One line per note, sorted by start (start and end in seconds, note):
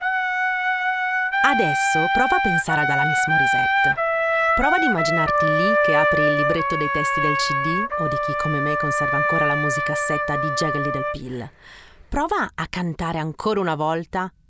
0.00 1.31 F#5
1.31 2.63 G5
2.67 3.28 F#5
3.28 3.94 G5
3.96 4.61 E5
4.61 4.94 F#5
4.97 5.26 E5
5.26 6.56 D5
6.56 7.88 C#5
7.90 11.20 D5